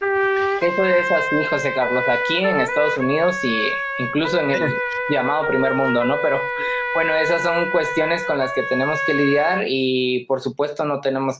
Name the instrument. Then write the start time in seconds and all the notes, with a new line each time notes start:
trumpet
0.01 G4
0.60 C5
1.80 B4
2.43 A4
2.67 B4
2.99 C#5
4.23 B4
5.41 A#4
5.99 B4
8.39 C#5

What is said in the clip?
Eso es así, José Carlos, aquí en Estados Unidos y incluso en el llamado primer mundo, ¿no? Pero bueno, esas son cuestiones con las que tenemos que lidiar y por supuesto no tenemos